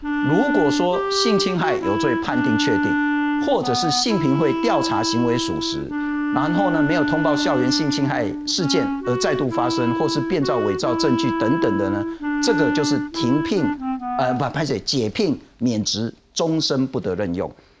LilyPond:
\new Staff \with { instrumentName = "clarinet" } { \time 4/4 \tempo 4 = 133 d'2 g'4. fis'8 | e'4 d'2. | b4 e'2.~ | e'4 d'2.~ |
d'2. cis'4 | fis'4 e'2 fis'4 | e'2. d'4~ | d'4 e'4 d'8 c'8 b4 | }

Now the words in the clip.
如果说性侵害有罪判定确定，或者是性评会调查行为属实，然后呢没有通报校园性侵害事件而再度发生，或是变造伪造证据等等的呢，这个就是停聘，呃不，拍水解聘免职，终身不得任用。